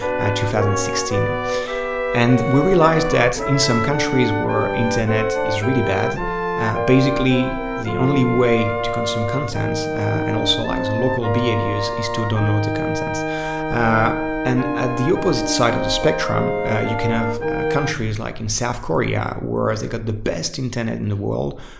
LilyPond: <<
  \new Staff \with { instrumentName = "trumpet" } { \time 4/4 \tempo 4 = 107 b'4 cis''4 d''4 e''4 | fis''4 d''4 e''4 fis''4 | g''4 fis''4 g''4 a''4 | g''2 f''2~ |
f''4 g''2 a''4 | ais''2 g''2~ | g''2 gis''4 g''4~ | g''4 f''2 g''4 | }
  \new Staff \with { instrumentName = "horn" } { \time 4/4 fis'2. b'4 | cis''4 b'4 a'2 | b'4 c''4 ais'4 a'4 | d''4 c''8 ais'8 a'4 d''4~ |
d''4 ais'2 c''4 | d''2 ais'2~ | ais'1 | c''2 ais'2 | }
  \new Staff \with { instrumentName = "trombone" } { \time 4/4 d'4 cis'4 b4 g'4 | fis'2 e'4 d'4~ | d'4 c'8 d'8 e'4 f'4~ | f'4 e'4 f'2~ |
f'4 dis'2. | f'2 dis'2~ | dis'2 f'4 dis'4~ | dis'2 d'4 ais4 | }
  \new Staff \with { instrumentName = "tuba" } { \time 4/4 b4 ais4 b2 | ais4 b4 cis'4 d'4 | g4 a4 g4 f4 | ais4 c'4 f4 ais4~ |
ais4 dis4 dis'8 d'8 c'4 | ais2 dis2~ | dis4 dis'4 d'4 dis'8 d'8 | c'8 ais8 gis4 ais4 dis4 | }
>>